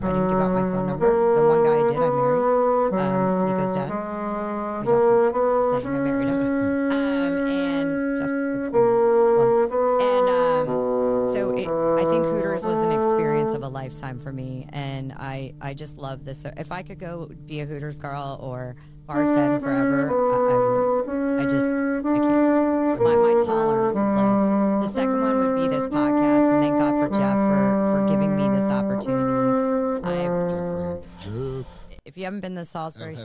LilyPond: \new Staff \with { instrumentName = "bassoon" } { \time 4/4 \tempo 4 = 62 fis4 ais4 b4 fis4 | gis4 ais8 b8 cis'2~ | cis'4 ais4 b4 b,4 | e4 a4 d2~ |
d2.~ d8. d'16~ | d'16 cis'8 b4 cis'4 d'4 ais16~ | ais16 a8 g4 c'4 d'4~ d'16 | g2 c'4 f4 | }